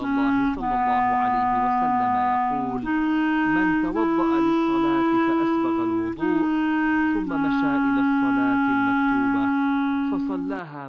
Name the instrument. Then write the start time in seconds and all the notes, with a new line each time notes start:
clarinet
0.00 C#4
0.58 B3
2.82 D#4
3.92 E4
6.16 D#4
7.25 C#4